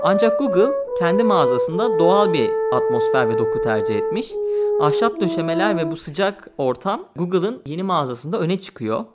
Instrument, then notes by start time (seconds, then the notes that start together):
horn
0.00 D5
0.42 C#5
0.86 B4
1.71 A4
4.29 G#4
5.13 E4